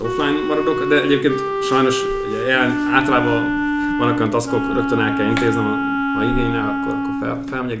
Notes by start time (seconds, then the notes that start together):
0.01 F#4
1.25 G4
2.53 D4
4.42 C#4